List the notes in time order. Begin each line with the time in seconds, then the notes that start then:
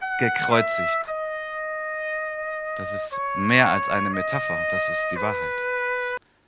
0.00 F#5
0.51 E5
1.07 D#5
3.10 C#5
4.13 D#5
5.16 B4